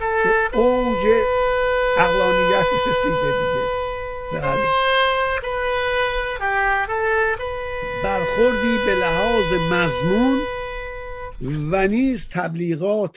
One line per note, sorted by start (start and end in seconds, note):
0.00 0.49 A4
0.51 4.42 B4
4.42 5.40 C5
5.42 6.39 B4
6.39 6.87 G4
6.87 7.36 A4
7.39 11.32 B4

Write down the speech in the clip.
به اوج اقلانیت رسیده دیگه. بله. برخوردی به لحاظ مضمون و نیز تبلیغات